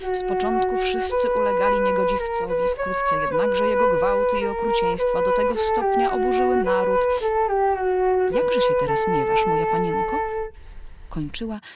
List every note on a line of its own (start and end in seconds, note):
0.00 1.10 F#4
1.10 2.19 B4
2.19 2.47 A#4
2.47 2.75 B4
2.77 3.31 C#5
3.31 4.40 B4
4.40 4.96 A#4
4.98 5.53 B4
5.55 5.80 A4
5.80 6.08 G4
6.08 6.63 F#4
6.64 7.19 B4
7.20 7.48 A4
7.48 7.75 G4
7.75 8.31 F#4
8.31 8.86 B4
8.86 10.53 A4